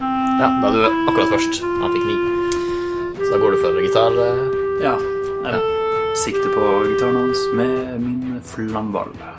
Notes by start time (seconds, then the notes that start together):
0.00 C4
0.79 E4
1.59 F4
3.16 G4
5.50 A4
6.30 G4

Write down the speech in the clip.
Ja, da er du akkurat først. Han fikk ni. Så da går du for gitar. eh, ja. Jeg Ja. sikter på gitaren hans med min flamball.